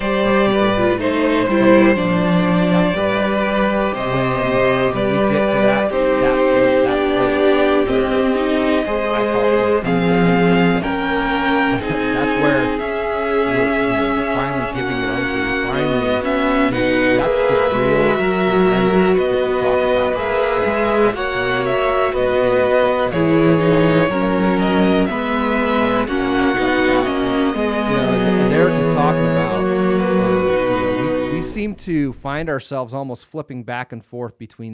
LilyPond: <<
  \new Staff \with { instrumentName = "violin" } { \time 4/4 \tempo 4 = 61 d''4 c''4 d''2 | dis''4 d''4 c''4 d''4 | dis''2 f''4 g''4 | gis''4 e''2 fis''4 |
dis''8 e''8 fis''8 e''2 dis''8~ | dis''8 e''4 fis''8 e''8 dis''4 cis''8~ | cis''4 dis''8 e''4 fis''4 dis''8~ | dis''4 cis''4. b'4. | }
  \new Staff \with { instrumentName = "violin" } { \time 4/4 c''8 b'8 c''2 b'4 | c''4 b'4 g'2~ | g'4 c''4 gis'4 ais'4 | gis'2. fis'4~ |
fis'4 b'4. ais'4 b'8~ | b'4. cis''4 b'4 gis'8~ | gis'8 ais'4 b'4 fis'4. | gis'2 fis'2 | }
  \new Staff \with { instrumentName = "viola" } { \time 4/4 g'8. f'16 dis'8 e'8 d'4 g'4~ | g'2 dis'4 d'4 | c'8 dis'8 gis'4 c'4 cis'4 | dis'4 cis'2. |
b8 cis'8 dis'8 gis'8 fis'2~ | fis'8 gis'4 fis'2 e'8 | dis'8 cis'4 b4 cis'8 dis'8 cis'8 | b2 ais4 dis'4 | }
  \new Staff \with { instrumentName = "cello" } { \time 4/4 g4 a8 g8 f4 g4 | c4 g4 c'4 b4 | c'4 gis4 f4 ais4 | c'4 cis'2 ais4 |
b4 b,8 ais8 gis8 fis4 b8~ | b8 ais8 gis8 ais4 b4 e8~ | e8 fis4 gis4 ais8 b8 ais8 | gis8 fis8 e4 fis4 b,4 | }
>>